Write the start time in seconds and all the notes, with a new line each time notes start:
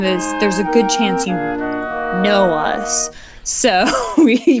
0.00 G#3 D#4 C5 G#5
0.62 A#3 A#4 G5
0.95 C4
1.25 A#2 D4 G#4 F5
1.57 F#4 D#5
1.85 D#3 A#3